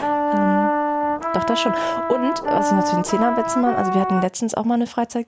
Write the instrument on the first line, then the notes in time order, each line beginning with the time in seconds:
trombone
0.00 D4
1.20 E4
2.44 D4
3.07 E4
3.65 F#4